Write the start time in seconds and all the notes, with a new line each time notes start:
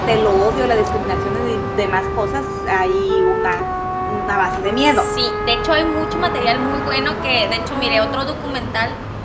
0.00 F#4
0.52 G4
0.77 F#4
1.02 G4
3.08 A4
3.58 F#4
4.62 G#4
7.17 E4
7.71 C#4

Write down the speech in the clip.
del odio, la discriminación y demás cosas hay una, una base de miedo. Sí, de hecho hay mucho material muy bueno que, de hecho, miré otro documental